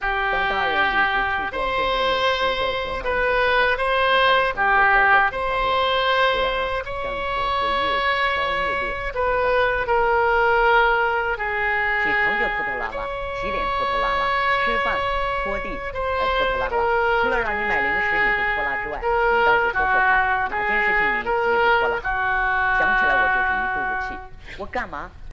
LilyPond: \new Staff \with { instrumentName = "oboe" } { \time 4/4 \tempo 4 = 79 g'2 c''2 | b'4 c''4 g'4 c''4~ | c''4 cis''2. | b'4 ais'2 gis'4~ |
gis'4 cis''2.~ | cis''4 c''4 ais'4 gis'4~ | gis'4 ais'4 fis'4 gis'4 | ais'4 fis'2. | }